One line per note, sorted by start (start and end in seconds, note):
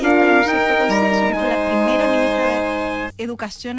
0.00 0.45 D4
0.00 0.44 F4
0.00 1.34 A#4
0.00 0.47 F5
0.45 0.88 D#4
0.45 3.10 D#4
0.45 0.90 G5
0.88 1.32 G3
0.88 1.32 A#5
1.32 3.10 G#3
1.32 3.10 C5
1.32 3.10 G#5